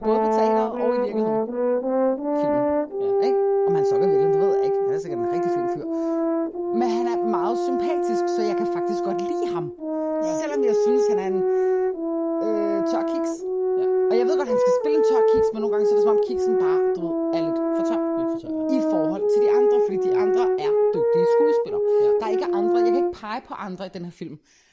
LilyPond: \new Staff \with { instrumentName = "horn" } { \time 4/4 \tempo 4 = 83 a4 b8 a8 b8 c'8 d'4 | g'2. f'4 | e'4 f'2.~ | f'4. dis'4 gis'4 fis'8~ |
fis'8 e'2 fis'4. | b'8 a'4 gis'4 fis'4 e'8~ | e'4. dis'4 gis'4 fis'8~ | fis'8 gis'8 ais'4 gis'8. fis'16 f'4 | }